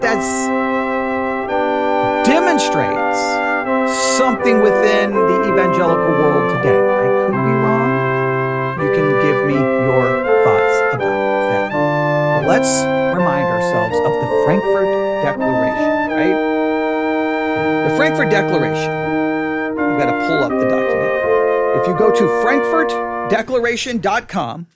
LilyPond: <<
  \new Staff \with { instrumentName = "trumpet" } { \time 4/4 \tempo 4 = 82 e''2 g''2 | f''4 e''4 d''4 c''4 | d''2 c''2 | d''4 e''4 f''4 g''4 |
a''4 g''4 a''4 ais''4~ | ais''4 a''4 g''2~ | g''2. f''4 | dis''2 d''2 | }
  \new Staff \with { instrumentName = "horn" } { \time 4/4 g'1~ | g'2~ g'8 f'8 e'4 | a'4 g'2. | b'4 c''2 b'4 |
d''4 c''2 ais'8 c''8 | d''4 dis''4 ais'2~ | ais'1 | c''2 ais'2 | }
  \new Staff \with { instrumentName = "trombone" } { \time 4/4 c'2 d'2~ | d'4 c'4 b4 c'4~ | c'4 b4 e'2 | g'2 a'4 d'4 |
f'4 e'4 f'4 d'4 | g'4 dis'2.~ | dis'2. f'4 | g'4 f'2. | }
  \new Staff \with { instrumentName = "tuba" } { \time 4/4 c'2 b2~ | b4 c'4 g4 a8 g8 | f4 g4 c2 | g4 c'8 b8 a4 g4 |
d4 c'4 f4 ais8 a8 | g4 c'8 d'8 dis'2 | dis2 dis'4 d'4 | c'8 ais8 a4 ais2 | }
>>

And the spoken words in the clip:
that's demonstrates something within the evangelical world today. I could be wrong. You can give me your thoughts about that. But let's remind ourselves of the Frankfurt Declaration, all right? The Frankfurt Declaration, I've got to pull up the document. If you go to frankfurtdeclaration.com,